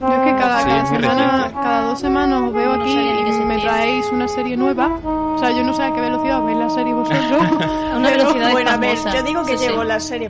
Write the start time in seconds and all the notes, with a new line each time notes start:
0.00 C4
0.50 C#4
1.00 C4
1.50 C#4
2.00 F#4
2.50 G#4
4.54 F#4
4.73 E4
5.00 D#4